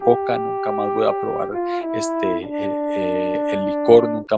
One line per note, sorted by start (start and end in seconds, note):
0.00 1.53 G4
1.53 1.81 F4
1.81 2.42 E4
2.43 4.27 D4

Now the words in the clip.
coca, nunca más voy a probar este, eh, eh, el licor, nunca